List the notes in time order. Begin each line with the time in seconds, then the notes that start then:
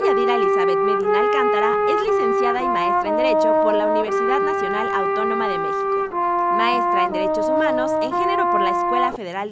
0.00 G4
1.02 G#4
2.07 G4
2.58 F4
3.04 D#4
4.07 G4
6.11 F4
7.10 D#4
8.10 F4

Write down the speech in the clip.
Yadira Elizabeth Medina Alcántara es licenciada y maestra en Derecho por la Universidad Nacional Autónoma de México maestra en Derechos Humanos en Género por la Escuela Federal